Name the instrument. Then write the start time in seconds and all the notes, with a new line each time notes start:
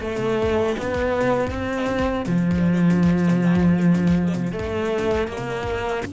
cello
0.00 A3
0.77 B3
1.49 C4
2.25 F3
4.52 A3
5.28 A#3